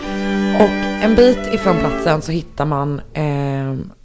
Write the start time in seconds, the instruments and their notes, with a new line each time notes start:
0.00 double bass G3, viola D4 B4, violin G5
1.35 violin E5
1.59 double bass A3, viola C#4 A4
1.88 viola G4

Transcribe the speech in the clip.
Och en bit ifrån platsen så hittar man eh,